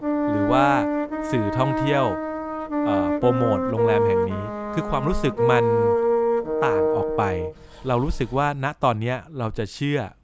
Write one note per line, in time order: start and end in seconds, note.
0.00 1.07 D4
1.10 2.69 D#4
2.69 3.20 D4
3.20 3.74 C4
3.75 4.28 A#3
4.28 5.35 G#3
5.36 6.43 A#3
6.43 7.50 D#3